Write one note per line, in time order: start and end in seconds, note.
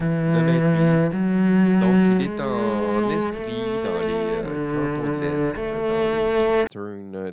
0.00 1.11 E3
1.12 2.23 F#3
2.25 3.33 G#3
3.33 4.43 A3
4.43 5.55 D3
5.56 6.67 A3